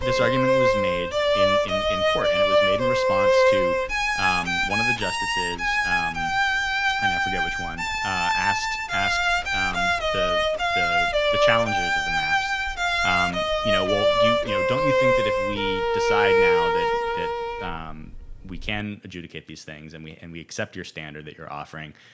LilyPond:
\new Staff \with { instrumentName = "violin" } { \time 4/4 \tempo 4 = 108 c''2 d''4 dis''4 | d''4 c''2 gis''4 | g''8 gis''8 ais''4 gis''4 g''4~ | g''2 a''2 |
f''4 g''8 f''8 dis''4 f''4 | d''4 g''2 f''4 | dis''4 d''4 c''2 | ais'1 | }